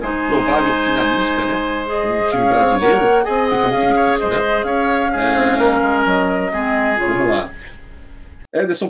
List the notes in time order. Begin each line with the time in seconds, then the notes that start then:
0.00 G#3 D#4 C5 G#5
1.85 G#4 D#5
2.31 C#4 C#5 F5
2.58 C4
2.79 A#3 A#4 F#5
3.23 C4 G#4 D#5 G#5
3.49 F#5
3.70 C#4 F5
3.96 C#5
4.19 G#3 C5 D#5
4.63 C#4 C#5 F5
5.11 C#4 G#4
5.34 C4
5.58 A#3 A#4
5.82 G#3
6.05 F#3 D#5
6.52 G#3 C4 G#4
6.95 C#3 F4 C#5